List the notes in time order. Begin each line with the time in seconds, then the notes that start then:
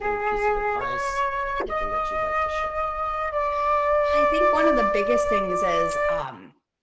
0.00 G#4
0.80 C#5
1.68 D#5
3.32 D5